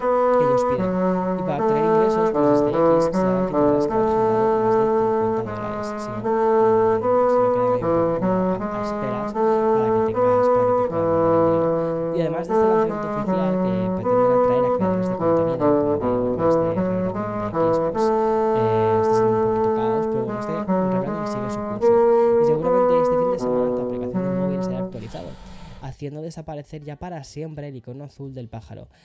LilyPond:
\new Staff \with { instrumentName = "bassoon" } { \time 4/4 \tempo 4 = 77 b4 fis4 a4 d8 e8 | fis8 d8 a2 gis4 | a4 b4 e8 fis8 gis4 | a4 b4 e2 |
a8 gis8 fis4 b4 fis8 e8 | d8 b,8 e8 fis8 gis8 e8 a4~ | a2 gis8 fis8 gis4 | ais4 b4 b,4 fis4 | }